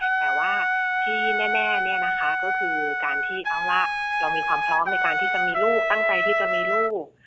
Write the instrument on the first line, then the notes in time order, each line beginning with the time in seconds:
trumpet
0.00 F#5
3.44 G#5
4.85 F#5
5.54 E5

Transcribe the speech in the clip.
แต่ว่าที่แน่ๆเนี่ยนะคะก็คือการที่เอาละเรามีความพร้อมในการที่จะมีลูกตั้งใจที่จะมีลูก